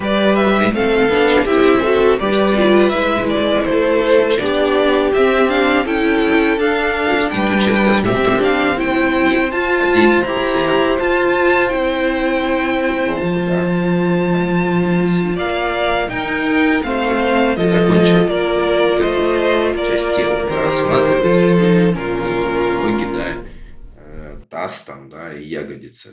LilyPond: <<
  \new Staff \with { instrumentName = "violin" } { \time 4/4 \tempo 4 = 82 d''8 e''8 f''4 e''4 d''4 | e''8 d''8 c''4 d''4 e''8 f''8 | g''4 f''4 g''4 e''8 f''8 | g''4 a''4 ais''4 a''4 |
g''2 a''2~ | a''4 f''4 g''4 f''4 | dis''4 d''4 dis''4 d''4 | c''2 ais'2 | }
  \new Staff \with { instrumentName = "violin" } { \time 4/4 b'4 a'4 g'8 a'8 b'4~ | b'4 a'4 g'2 | a'2 b'4 g'4 | c''1~ |
c''1~ | c''4 d''4 ais'4 c''4 | a'4 ais'4 c''4 ais'4~ | ais'4 a'4 f'2 | }
  \new Staff \with { instrumentName = "viola" } { \time 4/4 g'4 c'8 d'8 e'8 fis'8 g'8 f'8 | e'2 d'4 c'8 d'8 | e'4 d'2 c'8 d'8 | e'4 f'4 g'4 f'4 |
e'2 f'2~ | f'2 dis'4 c'4 | f'1 | g'4 f'8 dis'8 cis'2 | }
  \new Staff \with { instrumentName = "cello" } { \time 4/4 g4 a8 b8 c'4 g4 | gis4 a4 b4 c'4 | cis'4 d'4 g4 c'4~ | c'4 f'4 e'4 f'4 |
c'2 f2~ | f4 ais4 dis'4 a4 | f4 ais4 a4 ais4 | dis4 f4 ais,2 | }
>>